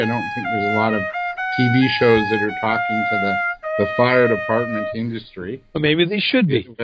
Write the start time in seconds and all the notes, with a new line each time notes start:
0.00 G#5
0.44 F5
0.88 D#5
1.12 F5
1.36 F#5
1.80 G#5
2.48 F#5
2.68 F5
3.63 D#5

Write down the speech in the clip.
I don't think there's a lot of TV shows that are talking to the the fire department industry. Well, maybe they should be.